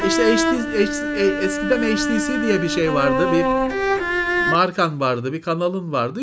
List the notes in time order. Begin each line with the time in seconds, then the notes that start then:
0.00 E4
0.55 D4
2.84 C4
3.70 G4
3.99 F4